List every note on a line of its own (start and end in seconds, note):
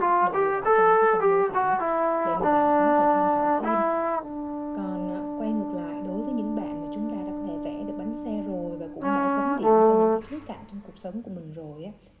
0.00 0.30 F4
0.33 0.63 G4
0.65 1.20 A4
1.20 1.50 G4
1.54 1.80 F#4
1.80 2.40 E4
2.42 3.62 D4
3.64 4.22 E4
4.22 9.01 D4
9.01 9.61 C#4
9.61 10.21 A3